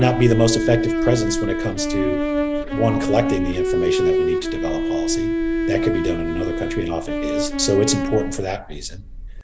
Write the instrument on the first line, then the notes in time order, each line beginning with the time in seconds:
viola
0.00 E4
1.76 D4
2.68 C#4
3.53 F#4
4.42 E4
7.06 D4
7.50 C#4